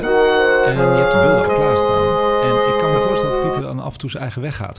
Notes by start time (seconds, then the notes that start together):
0.00 D#3 F#4 A#4 F#5
0.36 C5
0.73 F3 G#4 C#5 F5
1.12 F#3
1.44 G#3 C5 D#5
3.26 F#4